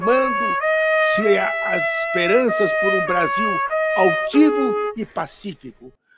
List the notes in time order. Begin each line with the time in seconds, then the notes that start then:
0.00 C#5
0.60 D#5
1.21 E5
2.47 D#5
3.06 C#5
3.69 D#5
4.33 G#4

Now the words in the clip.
somando-se às esperanças por um Brasil altivo e pacífico,